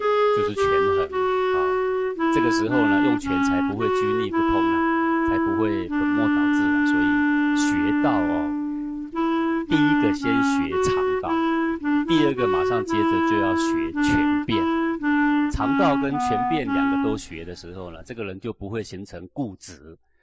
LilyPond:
\new Staff \with { instrumentName = "clarinet" } { \time 4/4 \tempo 4 = 112 gis'4 g'4 fis'2 | e'4 d'4 cis'4 fis'4 | e'2. d'4~ | d'1~ |
d'4 e'4 d'4 cis'4 | fis'4 e'4 d'8 e'8 fis'4 | e'2 d'4 e'4 | d'4 cis'4 b4 cis'4 | }